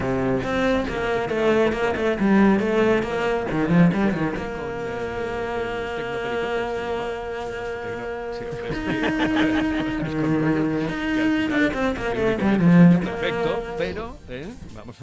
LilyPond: \new Staff \with { instrumentName = "cello" } { \time 4/4 \tempo 4 = 138 c4 c'4 ais4 a4 | ais8 a8 g4 a4 ais4 | dis8 f8 g8 dis8 ais2~ | ais1~ |
ais1 | dis'2. dis4~ | dis4 dis'4. d'8 c'8 ais8 | a8 g8 f4 ais2 | }